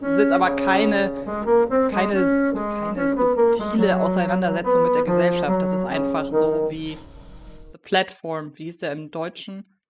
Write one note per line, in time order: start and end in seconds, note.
0.00 0.42 C#4
0.42 1.25 C#3
1.25 1.45 G#3
1.45 1.66 A#3
1.70 1.91 C4
1.91 2.12 G#3
2.12 2.53 C#4
2.53 2.95 G#3
2.95 3.15 C#4
3.15 3.35 B3
3.35 3.56 A#3
3.58 3.77 G#3
3.77 4.61 F#3
4.63 5.05 B3
5.06 5.46 F3
5.46 5.88 F#3
5.88 6.30 C#3
6.30 6.72 D#3